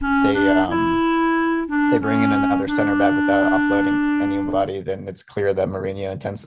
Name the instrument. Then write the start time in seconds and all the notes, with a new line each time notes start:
clarinet
0.01 C#4
0.33 D4
0.68 E4
1.68 D4
2.00 C#4
2.65 D4